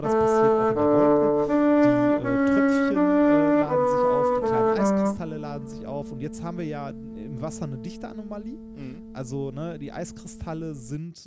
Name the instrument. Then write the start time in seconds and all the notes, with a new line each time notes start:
bassoon
0.03 A3
0.74 D3
1.47 D4
2.23 C#4
2.93 D4
3.67 B3
4.41 A3
4.76 G3
5.12 A3